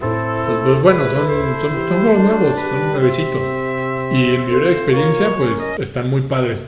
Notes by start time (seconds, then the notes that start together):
0.00 A2 C4 E4 A4
0.44 A3
0.84 G#3 E4 B4
1.25 A3 C5
1.46 A4
1.68 E3 G4
2.13 F#3 D4 A4
2.56 G3 G4 B4
2.98 C3 C4 E5
4.49 A3 F4 C5
4.90 A#3 C#5
5.34 F#3 C#4 A#4
5.58 D#5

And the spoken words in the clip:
Entonces, pues bueno, son, son, son juegos nuevos, son nuevecitos. Y en mi breve experiencia, pues están muy padres.